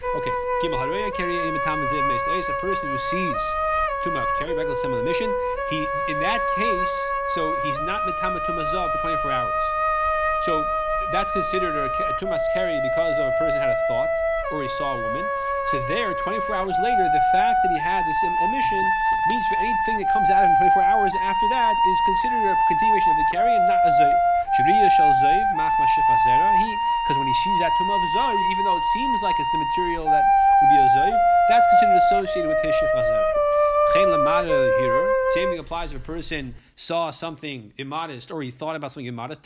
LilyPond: \new Staff \with { instrumentName = "flute" } { \time 4/4 \tempo 4 = 54 b'4 cis''2 dis''8 cis''8 | b'4 cis''2 dis''4~ | dis''2. e''4~ | e''4 cis''2 fis''4 |
a''2 g''4 ais''4 | a''4 f''4 g''4 a''4 | ais''2. g''4 | f''4 dis''4 d''4 c''4 | }